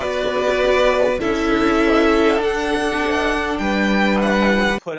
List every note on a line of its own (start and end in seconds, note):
0.00 1.20 B3
0.00 1.19 F#4
0.00 1.20 B4
0.00 1.19 D5
1.19 2.38 C#4
1.19 2.39 E4
1.19 3.60 A4
1.19 2.40 E5
2.38 3.58 D4
2.38 4.79 D4
2.38 3.58 F#5
3.58 4.78 G3
3.58 4.79 B4
3.58 4.18 G5
4.21 4.79 F#5